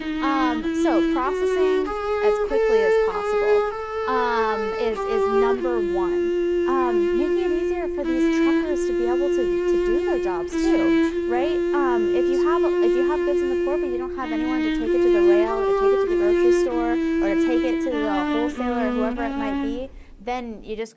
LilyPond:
\new Staff \with { instrumentName = "viola" } { \time 4/4 \tempo 4 = 97 dis'4 e'4 fis'4 gis'4 | a'4 gis'4 a'2 | g'4 f'2.~ | f'4 e'4 f'2~ |
f'4 e'4 f'2~ | f'2. dis'4 | f'4 g'4 f'4 e'4~ | e'4 d'4 b4 cis'4 | }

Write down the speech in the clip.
Um, so processing as quickly as possible um, is is number one um, making it easier for these truckers to be able to, to do their jobs too, right? Um, if you have if you have goods in the port, but you don't have anyone to take it to the rail or to take it to the grocery store or to take it to the wholesaler or whoever it might be, then you just